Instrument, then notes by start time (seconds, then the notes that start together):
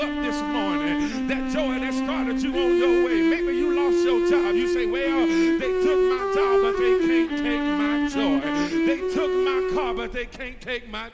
viola
0.00 D4
1.10 C4
2.53 F4
3.09 E4
3.36 F4
5.03 E4
5.61 F#4
6.18 G4
6.73 F#4
6.99 E4
7.29 D4
8.11 C#4
8.42 D4
8.70 E4
8.97 F#4